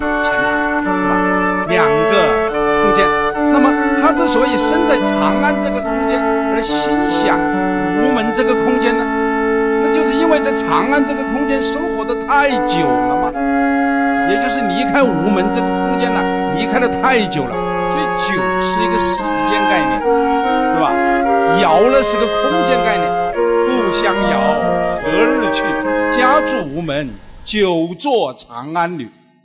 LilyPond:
<<
  \new Staff \with { instrumentName = "flute" } { \time 4/4 \tempo 4 = 72 a'4 d''4 e''4 fis''4~ | fis''2 e''2 | fis''2 e''2~ | e''2. fis''4 |
f''2 fis''2~ | fis''4 gis''4 ais''4 gis''4 | fis''4 f''4 dis''4 f''4 | cis''4 dis''4 cis''4 c''4 | }
  \new Staff \with { instrumentName = "oboe" } { \time 4/4 fis'4 a'4 cis''4 d''4 | a'4 b'2 a'4~ | a'1~ | a'1 |
gis'2 ais'2~ | ais'4 cis''2 c''4 | ais'4 gis'8 ais'8 c''2 | ais'2 gis'8 g'8 gis'4 | }
  \new Staff \with { instrumentName = "clarinet" } { \time 4/4 d'2 a'2 | d'2. cis'4 | d'2 cis'2~ | cis'2. d'4 |
cis'1~ | cis'4 gis'4 fis'8 f'8 dis'4 | cis'8 dis'8 f'8 g'8 gis'2 | f'4 ais4 dis'2 | }
  \new Staff \with { instrumentName = "bassoon" } { \time 4/4 d'4 fis4 a4 d4 | d'8 cis'8 b8 a8 g4 a4 | d8 e8 fis8 d8 a2~ | a2. b4 |
cis'4 cis4 fis2~ | fis4 f4 fis4 gis4 | ais8 c'8 cis'4 gis4 f4 | ais8 gis8 g8 f8 dis4 gis4 | }
>>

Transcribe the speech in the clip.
钱塘，是吧？两个空间。那么他之所以生在长安这个空间，而心想吴门这个空间呢？那就是因为在长安这个空间生活的太久了吗？也就是离开吴门这个空间呢，离开的太久了，所以久是一个时间概念，是吧？遥呢是个空间概念，故乡遥，何日去？家住吴门，久坐长安旅。